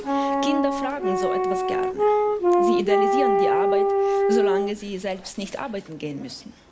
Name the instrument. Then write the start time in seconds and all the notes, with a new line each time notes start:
saxophone
0.00 C#4
0.97 F#4
1.95 G#4
2.38 F4
2.84 G4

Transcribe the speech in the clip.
Kinder fragen so etwas gerne. Sie idealisieren die Arbeit, solange sie selbst nicht arbeiten gehen müssen.